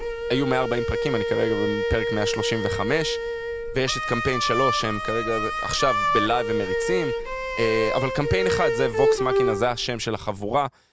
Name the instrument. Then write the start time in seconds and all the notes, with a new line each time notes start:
viola
0.00 A#4
3.86 D#5
4.33 D5
4.83 D#5
5.78 D5
6.28 A#4
7.25 C5
8.22 A#4
8.93 A4
9.16 G4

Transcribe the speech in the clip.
היו 140 פרקים, אני כרגע בפרק 135, ויש את קמפיין 3 שהם כרגע עכשיו בלייב ומריצים, אה, אבל קמפיין אחד זה Vox Machina, זה השם של החבורה